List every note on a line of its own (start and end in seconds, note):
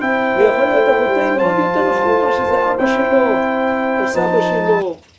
0.00 0.35 C4
0.00 1.38 E4
0.00 4.82 C5
0.00 1.38 G5
0.37 0.71 A#3
0.72 1.06 A3
1.06 1.41 G3
1.38 1.76 F3
1.38 2.78 F4
1.38 2.76 A5
1.77 2.05 G3
2.05 2.39 A3
2.47 2.79 A#3
2.77 4.14 C4
2.77 4.13 E4
2.77 4.15 G5
4.13 4.82 F3
4.13 4.82 D#4
4.13 4.82 A5